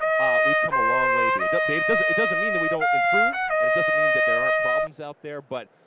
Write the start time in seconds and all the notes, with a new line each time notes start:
0.00 D#5
0.71 C5
1.38 D#5
2.80 F5
3.33 F#5
3.49 D#5